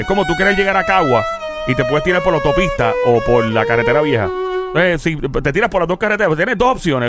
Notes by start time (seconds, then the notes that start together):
0.00 F#5
0.71 E5
1.38 D#5
2.08 C#5
2.78 B4
3.15 C#5
3.50 A#4
4.20 F#4